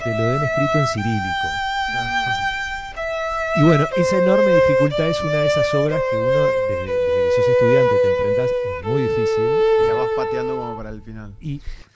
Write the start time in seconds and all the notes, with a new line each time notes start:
0.00 E5
0.96 G5
2.96 E5
3.91 C5
4.90 D5
5.90 C5
6.86 B4
8.82 A4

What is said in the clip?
te lo den escrito en cirílico. Ah. Y bueno, esa enorme dificultad es una de esas obras que uno, desde, desde que sos estudiante, te enfrentás, es muy difícil. Y la Eh, vas pateando como para el final. y